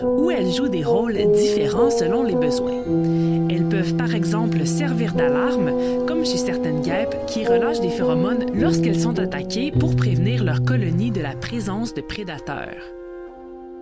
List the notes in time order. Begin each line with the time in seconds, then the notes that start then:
0.00 B3
0.84 A#3
1.17 G#3
1.75 A#3
2.31 B3
2.85 E3
5.15 B3
6.88 C#4
7.44 A#3
7.99 B3
8.57 E3
9.14 F#3
9.74 B2